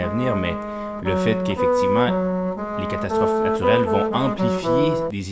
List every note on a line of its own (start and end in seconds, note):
0.00 1.03 G#3
1.03 1.55 F#3
1.55 2.06 B3
2.06 2.55 F#3
2.55 3.07 G#3
3.08 3.59 A3
3.60 3.84 B3
3.84 4.10 A3
4.10 4.35 G#3
4.37 4.61 F#3
4.61 5.10 E3